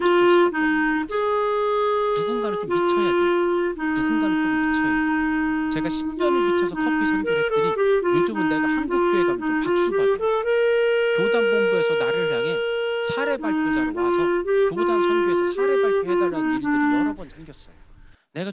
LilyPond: \new Staff \with { instrumentName = "clarinet" } { \time 4/4 \tempo 4 = 112 f'4 dis'4 gis'2~ | gis'4 f'2 dis'4~ | dis'2.~ dis'8 f'8~ | f'8 dis'4 ais'8 a'8 g'8 f'8 dis'8~ |
dis'8 f'4 dis'8 f'8 g'8 a'8 ais'8~ | ais'1~ | ais'4 dis'4 f'4 g'8 f'8~ | f'4 g'4 f'8 dis'8 d'4 | }